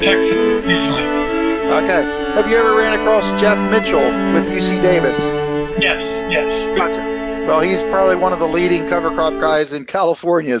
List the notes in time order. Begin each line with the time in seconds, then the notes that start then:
0.00 A3 C#4 E4 A4
0.31 G#3 B3
0.61 A3 C#4 A4 E5
0.96 B3 D4
1.27 C#4 E4
1.59 A3 C#4
1.91 D4 F#5
2.20 C#4
2.52 B3 B4
2.87 A3
3.18 G3 E5
3.82 A3 C#4 A4
4.14 G3
4.45 F#3 D4 F#5
4.80 E3
5.08 D3
5.74 A3 C#4 E5
9.27 G4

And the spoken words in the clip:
Texas occasionally. Okay. Have you ever ran across Jeff Mitchell with UC Davis? Yes, yes. Gotcha. Well, he's probably one of the leading cover crop guys in California.